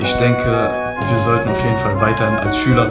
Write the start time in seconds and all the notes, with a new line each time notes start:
0.00 B3 F#4 D#5 F#5
0.51 G#5
0.96 C#4 F4 C#5
1.45 F#3 F#4 A#5
1.93 C#4 F4 G#5
2.43 D#4 F#4 F#5
2.65 C5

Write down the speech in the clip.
ich denke, wir sollten auf jeden Fall weiterhin als Schüler